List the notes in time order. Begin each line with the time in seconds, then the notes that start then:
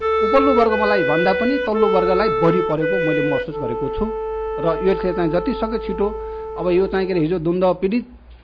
0.00 A4
0.67 B4
1.71 A4
2.78 B4
3.45 A4